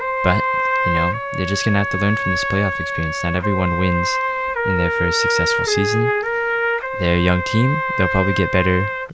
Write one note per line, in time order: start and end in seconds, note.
0.00 1.13 C5
1.13 3.39 C#5
3.42 4.55 C5
4.55 5.67 A#4
5.67 6.23 G#4
6.23 6.79 A#4
6.82 9.08 C5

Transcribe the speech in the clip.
But, you know, they're just going to have to learn from this playoff experience. Not everyone wins in their first successful season. They're a young team. They'll probably get better